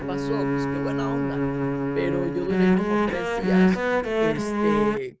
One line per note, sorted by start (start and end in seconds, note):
0.00 2.49 C#3
2.49 2.77 F#3
2.77 3.08 G#3
3.12 3.42 A#3
3.42 3.73 F#3
3.74 4.04 B3
4.04 4.35 A3
4.36 4.97 G#3